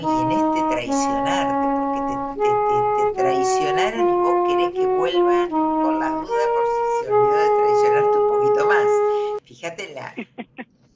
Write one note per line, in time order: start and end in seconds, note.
0.00 0.78 D#4
0.83 2.36 C#4
2.36 3.11 G#4
3.11 3.89 F#4
3.92 4.70 F4
4.71 5.09 F#4
5.09 5.47 F4
5.47 6.24 D#4
6.28 7.05 A#4
7.05 9.39 G#4